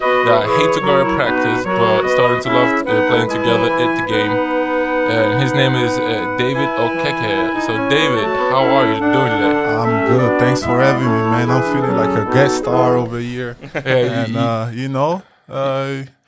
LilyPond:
<<
  \new Staff \with { instrumentName = "trumpet" } { \time 4/4 \tempo 4 = 147 dis''4 cis''2 b'4 | cis''4 dis''4 e''4 fis''4 | gis''2 fis''2~ | fis''1 |
gis''1 | a''4 e''4 fis''2 | e''4 d''4 e''8 d''8 cis''4 | b'4 a'2 gis'4 | }
  \new Staff \with { instrumentName = "saxophone" } { \time 4/4 b'2 ais'4 fis'4 | ais'4 b'4 gis'4 b'4~ | b'1~ | b'1~ |
b'2. cis''4~ | cis''4 a'2.~ | a'8 g'8 fis'4 e'4. a'8 | gis'2 fis'4 e'4 | }
  \new Staff \with { instrumentName = "clarinet" } { \time 4/4 fis'4 gis'4 fis'8 e'8 dis'4 | fis'2 e'4 dis'4 | e'2 dis'2~ | dis'1 |
e'1 | fis'4 e'4 d'2 | cis'4 d'4 b4 cis'8 e'8~ | e'8 d'8 cis'4 dis'4 b4 | }
  \new Staff \with { instrumentName = "bassoon" } { \time 4/4 b4 e4 fis4 b,4 | fis4 b4 cis'4 b8 a8 | gis8 fis8 e4 b2~ | b1 |
e'4 e4 e'8 dis'8 cis'8 b8 | a8 b8 cis'4 d'4 d4 | a4 b4 gis4 a4 | e4 fis4 b,4 e4 | }
>>